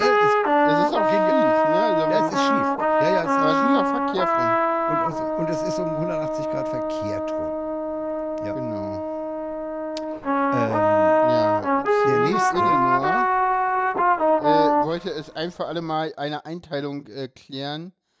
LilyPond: \new Staff \with { instrumentName = "trombone" } { \time 4/4 \tempo 4 = 129 gis'4 d'4 dis'2~ | dis'4 cis'4 dis'4 cis'4~ | cis'4 e'2 dis'4~ | dis'1~ |
dis'1~ | dis'2 cis'4 dis'4~ | dis'4 cis'8 gis'4 fis'8 f'4 | fis'2 f'8 dis'8 d'4 | }